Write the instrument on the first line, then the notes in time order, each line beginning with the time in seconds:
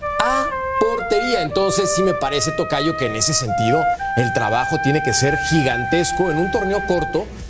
flute
0.01 D5
0.50 C5
0.98 F5
1.50 D5
2.21 D#5
3.46 F5
3.98 G5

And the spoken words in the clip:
A portería. Entonces sí me parece, Tocayo, que en ese sentido el trabajo tiene que ser gigantesco en un torneo corto,